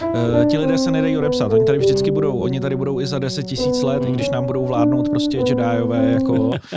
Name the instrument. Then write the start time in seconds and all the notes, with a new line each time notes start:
tuba
0.00 E4
0.33 D4
0.61 C4
1.19 B3
1.49 A3
1.79 G3
2.38 F#3
3.57 B3
4.17 C#4
4.74 D4
5.37 B3
5.95 C4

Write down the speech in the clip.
Uh, ti lidé se nedají odepsat, oni tady vždycky hmm. budou, oni tady budou i za 10 tisíc let, hmm. i když nám budou vládnout prostě Jediové jako